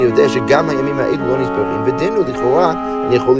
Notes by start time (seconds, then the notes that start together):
0.00 A3 C#4 E4 C#5
0.63 G#3
1.17 F#3 A4 D#5
2.25 G#3 C4 G#4